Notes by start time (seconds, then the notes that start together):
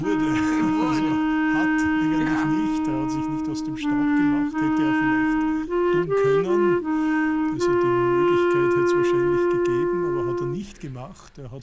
0.00 D#4
3.80 D4
4.51 D#4
5.67 F4
6.06 G4
6.45 F4
6.80 D#4
7.57 F4